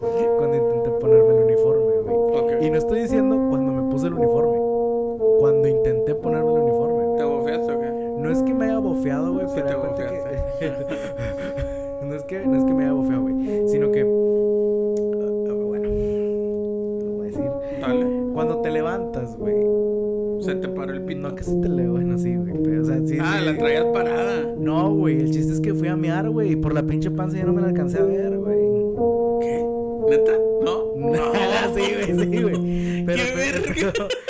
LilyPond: \new Staff \with { instrumentName = "tuba" } { \time 4/4 \tempo 4 = 58 ais4 a4 ais4 c'4 | ais4 a4 ais2 | c'4 cis'2. | c'4 gis2.~ |
gis8. cis'8 b8 ais4 gis4 fis16~ | fis8. f4 dis4 ais4 dis16~ | dis2~ dis8 f8 g8 gis8 | ais4 a4 ais4 f4 | }